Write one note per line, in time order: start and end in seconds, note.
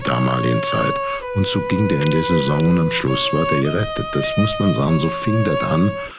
0.00 1.21 C#5
1.21 3.04 B4
3.06 3.64 C#5
3.64 4.86 D#5
4.86 6.09 C#5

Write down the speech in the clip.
damaligen Zeit. Und so ging der in der Saison und am Schluss war der gerettet. Das muss man sagen, so fing das an.